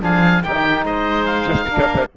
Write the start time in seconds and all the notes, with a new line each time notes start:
0.00 F3 D4 G#4 F5
0.43 D#3 D#4 G4 G5
0.83 G#3 C5 D#5
1.25 F5
1.64 A#3 D4 A#4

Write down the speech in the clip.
troops in Germany. Just to cut that